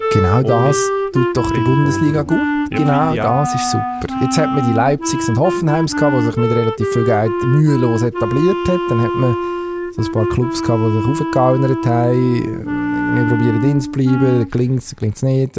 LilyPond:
\new Staff \with { instrumentName = "clarinet" } { \time 4/4 \tempo 4 = 133 a'4 g'4. f'8 e'4~ | e'4 d'4 c'4 b4~ | b4 c'2 e'4 | f'8 e'8 d'4 a'4 g'4 |
f'4 e'4 f'2~ | f'2 e'8 f'8 e'4~ | e'1 | d'2. cis'4 | }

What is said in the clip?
Genau Ohne das tut doch der Bundesliga gut. Ja, genau das ist super. Jetzt hat man die Leipzigs und Hoffenheims gehabt, die sich mit relativ viel Geld mühelos etabliert hat. Dann hat man so ein paar Clubs gehabt, die sich aufgegaunert haben, irgendwie probieren drin zu bleiben, gelingt es nicht,